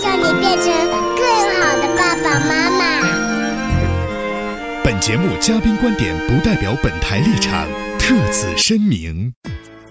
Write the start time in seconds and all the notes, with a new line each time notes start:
0.00 A3 C4 C5 F5
0.52 F4 D#5
1.00 A#3 A#4 D5
1.53 A#2
2.03 D#3 D#4 G5
2.55 D#4
3.30 D4
3.54 C4 C5
3.84 A#3
4.07 G#3 F5
4.57 A#3 D4 A#4
5.58 D#4 G5
7.11 G3 A#5
7.64 G#3 C5 G#5